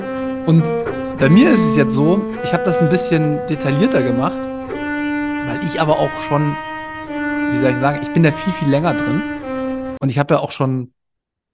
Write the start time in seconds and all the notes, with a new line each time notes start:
0.00 C4
0.58 A#3
0.89 C4
1.20 A3
2.35 B3
3.53 C4
4.72 D4
5.89 D#4
7.07 D4
8.25 D#4
8.83 D4
9.41 C4